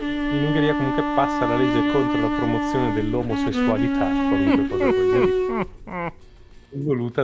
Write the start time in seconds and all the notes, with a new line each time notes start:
0.00 D4
3.29 C#4
3.52 B3
3.75 C#4
4.69 F#4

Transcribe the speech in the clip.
in Ungheria comunque passa la legge contro la promozione dell'omosessualità, qualunque cosa voglia dire. voluta